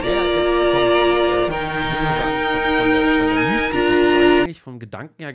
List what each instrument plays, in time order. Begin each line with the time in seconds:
0.00 cello A#3, viola F4, violin D5 A#5
1.47 cello D#3, viola D#4, violin A#4 G5
2.23 cello D#4
3.35 violin G#5
3.72 cello D4, viola F4, violin A#5